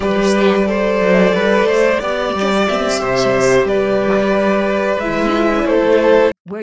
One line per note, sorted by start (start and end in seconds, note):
0.00 1.00 G3
0.00 0.65 G4
0.00 0.68 B4
0.00 2.65 D5
0.65 1.98 A4
0.65 1.34 C5
1.00 1.33 F#3
1.34 1.63 G3
1.34 1.66 B4
1.63 1.97 A3
1.63 1.99 C5
1.99 2.33 B3
1.99 5.01 G4
1.99 2.99 D5
2.33 2.67 G3
2.67 3.02 C4
2.67 3.67 E5
3.00 3.64 C3
3.00 3.66 C5
3.64 4.97 G3
3.64 5.67 B4
3.64 4.99 D5
4.97 5.64 G#3
4.97 6.32 E4
4.97 5.66 E5
5.65 6.32 A3
5.65 6.32 A4
5.65 6.32 C5